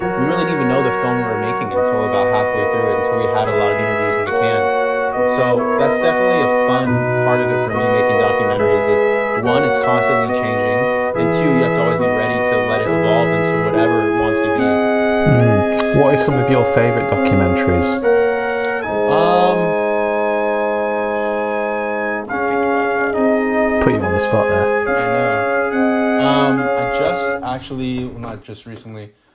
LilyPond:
<<
  \new Staff \with { instrumentName = "trumpet" } { \time 4/4 \tempo 4 = 70 cis''2 dis''2 | e''4 fis''4 dis''8 cis''16 dis''4~ dis''16 | b'4 dis''4 e''4 fis''8 e''8 | dis''4 e''4 dis''4 e''4 |
gis''4 fis''4 gis''4 f''4~ | f''4 fis''4 gis''2~ | gis''2 f''4 dis''4 | gis''4 f''4 fis''4 f''4 | }
  \new Staff \with { instrumentName = "horn" } { \time 4/4 ais'2 b'2~ | b'4 cis''4 b'8 ais'8 b'4 | fis'4 b'2 cis''4 | b'1~ |
b'8 cis''8 dis''2 cis''4~ | cis''2 c''2~ | c''2 gis'2 | c''4 cis''4 dis''4 cis''4 | }
  \new Staff \with { instrumentName = "trombone" } { \time 4/4 fis'1 | gis'4 fis'4. e'8 fis'4 | dis'4 fis'4 gis'4 fis'4~ | fis'4 gis'4 fis'4 gis'4~ |
gis'1~ | gis'4 ais'4 dis'2~ | dis'2 cis'4 dis'4 | gis'1 | }
  \new Staff \with { instrumentName = "tuba" } { \time 4/4 fis2 b4 ais4 | gis4 ais4 b2 | b,4 b8 ais8 gis4 ais4 | b4 e4 b4 e4 |
e'4 c'2 cis'4 | c'4 ais4 gis2~ | gis2 cis'4 c'4 | gis4 cis'4 c'4 cis'4 | }
>>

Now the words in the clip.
we really didn't even know the film we were making until about halfway through it, until we had a lot of the interviews in the can. So that's definitely a fun part of it for me making documentaries is one, it's constantly changing, and two, you have to always be ready to let it evolve into whatever it wants to be. Mm. What are some of your favorite documentaries? Um, Let me think about that. Put you on the spot there. I know. Um, I just actually, well, not just recently.